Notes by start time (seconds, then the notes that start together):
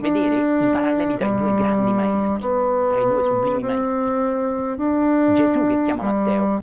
0.00 D4
1.20 G3
2.41 B3
3.61 C4
4.77 D4
6.01 G3